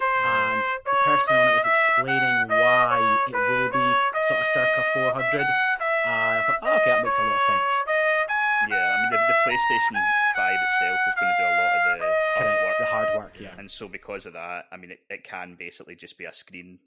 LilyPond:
\new Staff \with { instrumentName = "trumpet" } { \time 4/4 \tempo 4 = 145 c''2 cis''4 dis''4 | e''4 fis''4 dis''4 cis''4 | b'4 cis''4 dis''2~ | dis''8 e''8 fis''4 e''2 |
dis''4 cis''2 dis''4 | gis''4 fis''4 e''4 ais''4 | gis''4 fis''2 f''4~ | f''4 dis''2. | }